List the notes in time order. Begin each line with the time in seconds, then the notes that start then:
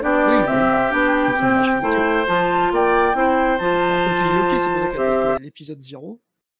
0.00 B3 D4 G4 D5
0.45 C4 E5
0.89 B3 D4 G5
1.34 C4
1.40 C4
1.80 A3 E4 C5
2.26 F3 F4 A5
2.71 A#3 D5 G5
3.13 C4 E4 C5
3.58 F3 F4 A5
4.94 C4 G4 E5